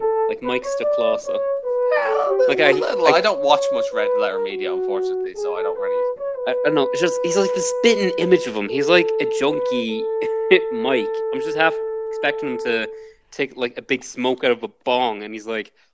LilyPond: \new Staff \with { instrumentName = "horn" } { \time 4/4 \tempo 4 = 146 a'4 b'8 cis''8 d''4 cis''4 | b'4 a'8 g'8 fis'4 b'4 | cis''4. b'4 ais'8 fis'4~ | fis'4 gis'8 a'8 b'4 cis''8 b'8~ |
b'1~ | b'4 a'2 b'4 | a'1~ | a'1 | }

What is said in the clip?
like Mike Stoklasa. Like, I- little. I- I don't watch much red letter media, unfortunately, so I don't really. I, I don't know. It's just he's like the spitting image of him. He's like a junkie Mike. I'm just half expecting him to take like a big smoke out of a bong, and he's like,